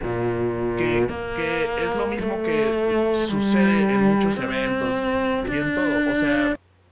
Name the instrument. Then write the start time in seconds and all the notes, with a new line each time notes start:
cello
0.02 A#2
1.09 A#3
2.20 A3
3.28 G3
4.35 C4
5.47 D4